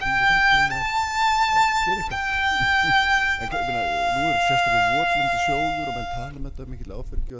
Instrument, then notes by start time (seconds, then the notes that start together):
violin
0.00 G5
0.69 A5
2.10 G5
3.51 F5